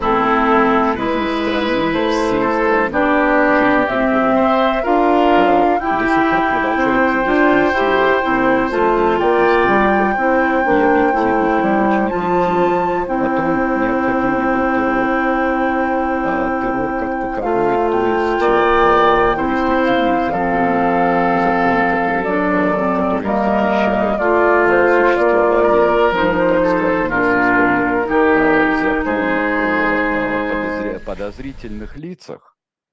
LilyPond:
<<
  \new Staff \with { instrumentName = "flute" } { \time 4/4 \tempo 4 = 62 a'4 b'4 c''4 d''4 | e''4 f''4 g''2~ | g''4 a''8 g''2~ g''8~ | g''8 a''4 g''2~ g''8~ |
g''2 f''8 g''4.~ | g''8 f''2~ f''8 d''4 | dis''4 d''8 c''8 d''4 c''4 | ais'2 c''2 | }
  \new Staff \with { instrumentName = "oboe" } { \time 4/4 e'4 b'4. a'8 g'4~ | g'8 c''8 ais'4 g'4 c''4~ | c''4. d''4 c''4.~ | c''1~ |
c''2. d''4 | c''4 a'2. | ais'4 f'4. ais'4 a'8 | f'4 g'4 gis'2 | }
  \new Staff \with { instrumentName = "clarinet" } { \time 4/4 c'4 e'2 d'4 | c'4 f'4 e'4. f'8 | g'8 e'8 f'4. e'8 d'8 e'8~ | e'8 f'4 e'2~ e'8~ |
e'2 f'2 | e'4 c'2 d'8 c'8 | ais4 f'2 dis'4 | d'4 dis'2. | }
  \new Staff \with { instrumentName = "bassoon" } { \time 4/4 a4 gis4 a4 b4 | c'4 d'4 e'4 c'8 d'8 | e'8 c'8 a8 ais8 g8 c'8 ais8 a8 | g8 f4 c'2~ c'8~ |
c'2 a4 ais4 | c'4 f2 fis4 | g4 a4 ais4 f4 | ais,4 dis4 gis2 | }
>>